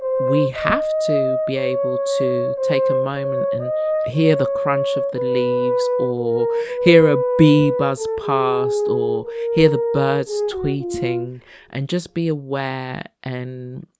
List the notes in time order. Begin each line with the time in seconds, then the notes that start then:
0.00 C5
0.52 D#5
1.55 C#5
2.57 C5
3.13 C#5
3.59 D#5
4.13 C#5
5.13 B4
6.16 A#4
6.66 B4
7.97 A4
8.21 G#4
9.24 A#4
10.26 G#4
10.51 F#4
10.78 F4